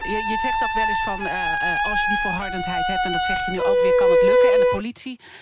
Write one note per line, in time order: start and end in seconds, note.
0.00 1.19 A5
1.19 2.39 G#5
2.41 3.58 F#5
3.58 4.78 B4